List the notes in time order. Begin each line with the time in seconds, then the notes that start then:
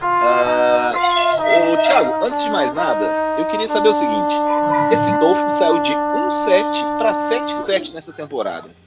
0.01 F4
0.46 D#4
0.93 F4
1.38 D#4
2.29 D4
2.76 D#4
3.67 D4